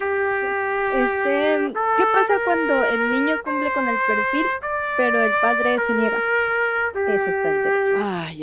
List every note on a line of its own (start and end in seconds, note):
0.00 1.72 G4
1.74 2.28 A4
2.28 3.43 A#4
3.46 4.61 C5
4.62 5.77 D5
5.77 6.92 A#4
6.94 8.05 G4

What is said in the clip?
Dios, el sol. Este, ¿qué pasa cuando el niño cumple con el perfil, pero el padre se niega? Eso está interesante. Ay,